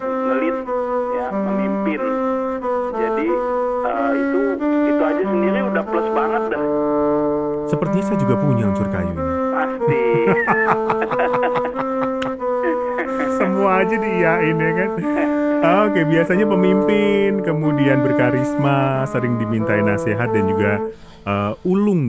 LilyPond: \new Staff \with { instrumentName = "bassoon" } { \time 4/4 \tempo 4 = 92 c'4 b4 g4 c'4 | b8 a8 b4 cis'4 d'4 | g4 a4 d2 | g2 c'4 ais4 |
a4 b4 c'4 b4 | c'4 a2 d'4~ | d'4 d2 d'4~ | d'4 gis4 e4 a4 | }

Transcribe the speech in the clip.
ngelit ya, memimpin. Jadi eh, itu itu aja sendiri udah plus banget dah. Sepertinya saya juga punya unsur kayu ini. Pasti. Semua aja diiyain ya kan. Oke, biasanya pemimpin, kemudian berkarisma, sering dimintai nasihat dan juga eh, ulung